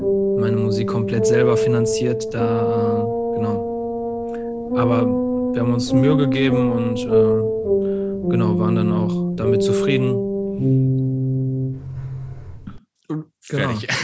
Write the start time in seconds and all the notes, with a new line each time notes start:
0.00 G3
1.17 A3
2.37 A#3
4.70 B3
5.89 C4
6.49 B3
7.07 A3
7.64 G3
8.22 F3
9.42 G3
10.58 C3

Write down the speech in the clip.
meine Musik komplett selber finanziert. Da, äh, genau. Aber wir haben uns Mühe gegeben und äh, genau, waren dann auch damit zufrieden. Fertig.